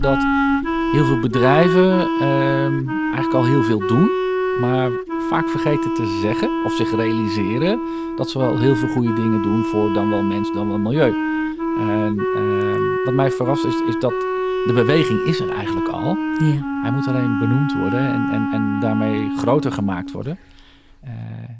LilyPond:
\new Staff \with { instrumentName = "clarinet" } { \time 4/4 \tempo 4 = 95 cis'4 e'4 fis'4 e'4~ | e'8 dis'8 e'4 fis'2 | e'1~ | e'4~ e'16 dis'4 e'4.~ e'16~ |
e'4~ e'16 dis'4 e'4 fis'8.~ | fis'4~ fis'16 e'4 fis'4.~ fis'16~ | fis'8. e'8 dis'4 cis'4.~ cis'16~ | cis'1 | }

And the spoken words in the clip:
dat heel veel bedrijven ehm, eigenlijk al heel veel doen, maar vaak vergeten te zeggen of zich realiseren dat ze wel heel veel goede dingen doen voor dan wel mens, dan wel milieu. En uh, wat mij verrast is, is dat de beweging is er eigenlijk al. Ja. Hij moet alleen benoemd worden en, en, en daarmee groter gemaakt worden. Uh,